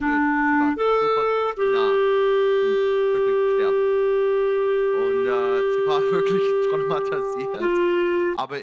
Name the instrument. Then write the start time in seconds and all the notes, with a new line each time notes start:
clarinet
0.00 D4
0.76 A4
1.56 G4
7.60 F4